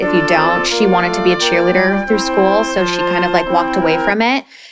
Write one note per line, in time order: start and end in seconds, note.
0.00 0.34 D4
0.00 2.09 F4
0.00 0.68 A4
0.00 0.69 D5
0.34 0.69 C4
0.68 1.02 A#3
0.68 2.06 D5
0.68 1.38 F5
1.02 1.37 A3
1.39 1.73 A#3
1.39 2.76 G5
1.73 2.06 G3
2.06 2.75 C4
2.06 2.77 E4
2.06 3.80 C5
2.76 3.44 F3
2.76 3.45 F4
2.76 3.45 A5
3.44 4.12 C4
3.44 4.13 E4
3.44 4.13 G5
3.80 4.13 A#4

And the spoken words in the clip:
If you don't, she wanted to be a cheerleader through school. So she kind of like walked away from it.